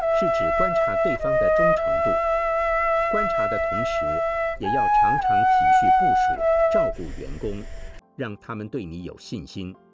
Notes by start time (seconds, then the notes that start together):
0.00 E5
1.19 D#5
1.76 E5
4.63 G#5
5.21 F#5
6.35 E5